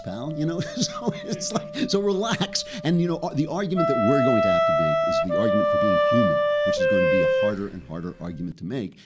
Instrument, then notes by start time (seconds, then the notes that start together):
clarinet
0.00 D5
3.75 E5
5.28 D5
6.77 C5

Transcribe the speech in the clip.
pal. You know, so it's like so relax. And you know, the argument that we're going to have to make is the argument for being human, which is going to be a harder and harder argument to make